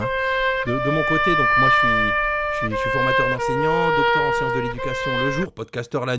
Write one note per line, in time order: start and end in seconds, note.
0.00 0.66 C5
0.66 2.70 D5
2.71 3.37 C5
3.37 4.74 A#4
4.77 5.45 C5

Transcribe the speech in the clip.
hein. De, de mon côté, donc moi je suis, je suis, je suis formateur d'enseignants, docteur en sciences de l'éducation le jour, podcasteur la